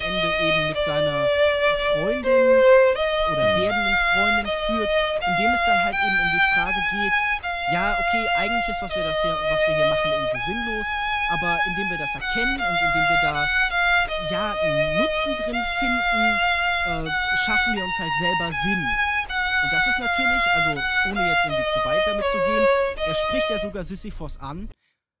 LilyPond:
\new Staff \with { instrumentName = "violin" } { \time 4/4 \tempo 4 = 81 dis''4 d''2 c''4 | dis''4 f''4 dis''4 f''4 | g''4 gis''4 f''2 | dis''2 gis''2~ |
gis''8 fis''8 f''4 fis''8 f''8 dis''4~ | dis''4 f''2 fis''4 | ais''4 gis''4 fis''4 f''4 | fis''8 f''8 dis''4 cis''4 dis''4 | }